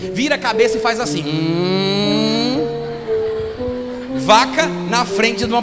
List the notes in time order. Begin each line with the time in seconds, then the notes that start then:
0.00 F#3
0.51 A3
1.02 D3
2.02 D4
2.54 A#3
3.04 A3
3.57 B3
4.08 C4
4.58 F3
5.07 G3